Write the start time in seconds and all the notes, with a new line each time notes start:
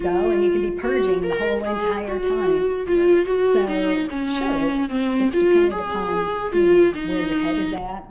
0.00 F4
0.81 F#4
1.23 A#4
1.65 G#4
2.07 F#4
2.86 F4
3.25 F#4
3.67 D#4
4.09 C#4
4.89 C4
5.33 F4
5.71 G#4
6.52 F4
6.94 D#4